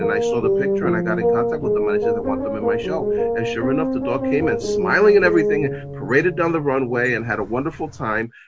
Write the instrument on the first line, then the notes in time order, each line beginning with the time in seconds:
tuba
0.00 A#3
0.41 G3
0.83 F3
1.20 A#3
1.62 G#3
2.02 A#3
2.24 C4
2.39 C#4
2.62 A#3
2.83 F#3
3.00 G#3
3.17 A#3
3.61 C4
4.01 C#4
4.20 C4
4.40 A#3
4.62 G#3
4.80 F#3
5.22 G#3
5.61 C#3